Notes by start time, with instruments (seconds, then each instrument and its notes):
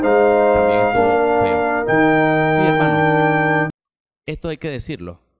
0.00 tuba G#3, trombone D#4, horn C5, trumpet F5
0.93 tuba A#3, trombone D4, horn A#4
1.85 tuba D#3, trombone D#4, trumpet G5
2.76 trombone D4